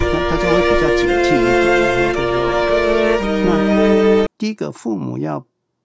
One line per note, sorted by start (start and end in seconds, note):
0.00 1.09 A#3
0.00 3.20 F4
0.00 1.06 A#4
0.00 1.06 D5
1.06 2.15 A3
1.06 2.13 C5
1.06 2.14 F5
2.14 2.68 A#3
2.14 3.75 A#4
2.14 3.21 D5
2.69 3.18 A3
3.18 4.25 G3
3.18 4.27 D#4
3.18 4.27 D#5
3.75 4.27 A4